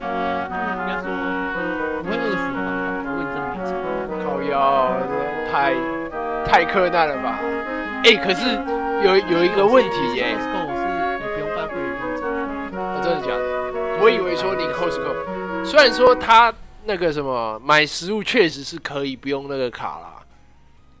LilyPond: <<
  \new Staff \with { instrumentName = "flute" } { \time 4/4 \tempo 4 = 118 fis'4. gis'8 ais'4 b'4 | cis''4 ais'4 gis'4 fis'4 | b'2. cis''4 | dis''1 |
f''4 g''4 gis''4 ais''4 | gis''4 f''4 dis''4 cis''4~ | cis''4 fis''4 dis''4 e''4 | dis''4 cis''2 b'4 | }
  \new Staff \with { instrumentName = "oboe" } { \time 4/4 cis'4 dis'8 f'8 fis'2 | gis'4 fis'4 f'4 cis'4 | b8 cis'8 dis'4 gis'2 | g'2 gis'2~ |
gis'4 ais'4 c''4 cis''4 | dis''4 cis''4. c''16 ais'16 gis'4 | fis'8 gis'8 ais'4 b'4 cis''4 | b'2 ais'4 fis'4 | }
  \new Staff \with { instrumentName = "clarinet" } { \time 4/4 ais4 b4 cis'4 dis'4 | cis'2~ cis'8 b8 ais8 gis8 | fis4 b2 e'4 | ais2 c'8 cis'8 dis'8 c'8 |
cis'2 dis'8 gis'8 fis'8 f'8 | dis'4 f'8 fis'8 gis'4 f'8 dis'8 | cis'4 fis'2.~ | fis'4 gis'4 fis'8 e'8 dis'4 | }
  \new Staff \with { instrumentName = "bassoon" } { \time 4/4 fis,4 fis2 f8 dis8 | f4 fis4 cis4 fis8 e8 | dis4 gis8 fis8 e8 dis8 e4 | dis2 gis8 ais8 c'8 gis8 |
cis'8 c'8 ais4 gis4 ais4 | c'4 cis'4 gis4 cis'8 b8 | ais8 gis8 fis4 b4 ais4 | b4 e4 fis4 b,4 | }
>>